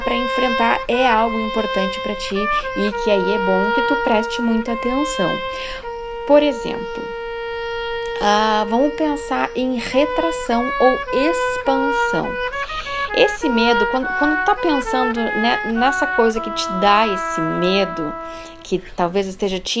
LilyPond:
\new Staff \with { instrumentName = "oboe" } { \time 4/4 \tempo 4 = 103 c''4. b'8 c''2 | d''8 c''8 ais'2. | c''2 ais'2~ | ais'1~ |
ais'4 b'4 cis''4 b'4 | ais'4 b'8 cis''16 dis''16 cis''8 gis'8 ais'4 | fis'4 b'8 a'8 gis'4 fis'4 | e'1 | }